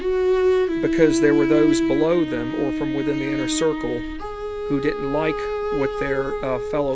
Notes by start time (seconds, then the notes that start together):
0.00 F#4
0.68 E4
2.09 D#4
4.19 G#4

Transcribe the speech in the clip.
because there were those below them or from within the inner circle who didn't like what their uh, fellow